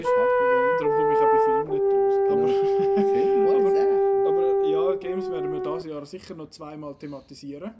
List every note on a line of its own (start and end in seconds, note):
0.03 0.82 B4
0.82 1.66 A4
1.69 5.02 G4
5.02 5.82 F#4